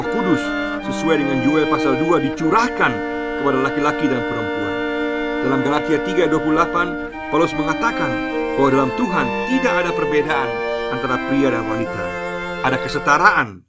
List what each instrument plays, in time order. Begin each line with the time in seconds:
0.00 bassoon A#3, cello D4, violin A#4, oboe F5
0.41 bassoon G#3
0.78 bassoon G3, cello D#4, oboe G5
1.18 bassoon F3
1.58 bassoon D#3
2.35 cello D4, oboe F5
2.41 bassoon A#3
7.09 cello D#4, bassoon D#4, oboe G5
7.50 bassoon D4
7.88 bassoon C4, violin C5
8.30 bassoon A#3
8.70 bassoon A3, cello F4, oboe A5
9.07 bassoon G3, violin A#4
9.49 bassoon F3, violin C5
9.87 violin A4
10.27 bassoon A#3, violin D5, oboe G5
11.06 bassoon C4, cello E4, violin C5
11.84 bassoon F3, cello A4, oboe F5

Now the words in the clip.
Roh Kudus sesuai dengan Yoel pasal 2 dicurahkan kepada laki-laki dan perempuan. Dalam Galatia 3:28, Paulus mengatakan bahwa dalam Tuhan tidak ada perbedaan antara pria dan wanita. Ada kesetaraan